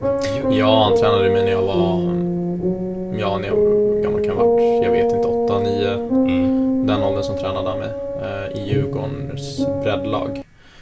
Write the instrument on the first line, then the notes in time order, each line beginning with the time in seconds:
tuba
0.01 C#4
0.42 C4
0.87 A#3
1.72 F3
2.61 F#3
3.49 G#3
4.36 A#3
6.09 C4
6.93 C#4
8.71 C#3
9.57 C#4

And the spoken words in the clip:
Djurgården? Ja, han tränade mig när jag var Ja, när jag gammal kan jag varit? Jag vet inte, 8, 9 Mm. Den åldern som tränade han mig eh, i Djurgårdens breddlag.